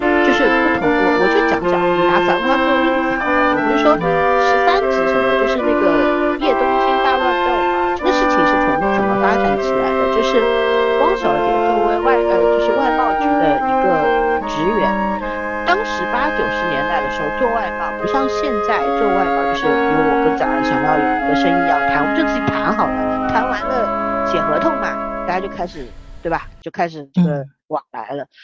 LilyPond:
<<
  \new Staff \with { instrumentName = "flute" } { \time 4/4 \tempo 4 = 75 f''4. g''8 a''4 g''4~ | g''4 f''4 e''4 d''4 | g''4 a''4 g''4. f''8 | e''2 f''4 d''4 |
g''2 ais''4 gis''4~ | gis''2~ gis''8 dis''4 f''8~ | f''8 fis''4 gis''8 fis''8 f''4 dis''8~ | dis''4. cis''2~ cis''8 | }
  \new Staff \with { instrumentName = "oboe" } { \time 4/4 a'4 d''4 c''2 | d''8 e''8 d''4 c''4 b'4 | c''2 d''4 c''16 b'8. | c''2. ais'4~ |
ais'4 c''4 cis''4 c''4~ | c''2.~ c''8 cis''8~ | cis''4. gis'2~ gis'8~ | gis'4 fis'8 e'2~ e'8 | }
  \new Staff \with { instrumentName = "clarinet" } { \time 4/4 f'8 e'8 d'8 e'8 f'4 e'4 | d'4 g'2 f'4 | g'4 f'4 d'4 g'4~ | g'2 f'2 |
dis'1~ | dis'2~ dis'8 gis'4.~ | gis'8 cis'4 dis'4 cis'4.~ | cis'8 c'4 gis2~ gis8 | }
  \new Staff \with { instrumentName = "bassoon" } { \time 4/4 d'8 c'8 ais4 f4 c'4 | b8 a8 b4 c'4 d'4 | e'4 f'4 b4 g4 | c'4 ais4 a4 ais4 |
dis'8 d'8 c'8 ais8 gis8 g8 gis4~ | gis2.~ gis8 cis'8~ | cis'8 ais4 c'4 cis'4 gis8~ | gis8 gis,4 cis2~ cis8 | }
>>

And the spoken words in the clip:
就是不同？我我就讲讲，你拿《繁花》做例子好了，我不是说嗯十三集什么，就是那个叶东京大乱斗嘛，这个事情是从怎么发展起来的？就是汪小姐作为外呃就是外贸局的一个职员，当时八九十年代的时候做外贸，不像现在做外贸，就是比如我跟早儿想要有一个生意要谈，我们就自己谈好了，谈完了写合同嘛，大家就开始对吧？就开始这个嗯往来了。